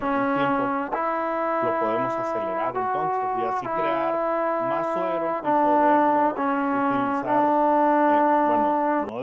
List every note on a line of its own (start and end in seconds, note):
0.00 0.91 C#4
0.93 2.74 E4
2.74 3.64 F#4
3.64 5.43 E4
5.43 6.34 D4
6.36 7.25 C#4
7.25 9.07 D4